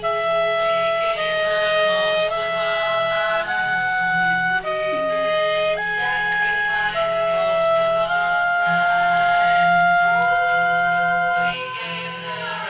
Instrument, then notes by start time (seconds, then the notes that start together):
clarinet
0.02 E5
1.16 D#5
2.29 E5
3.46 F#5
4.63 D#5
5.76 G#5
6.94 E5
8.07 F5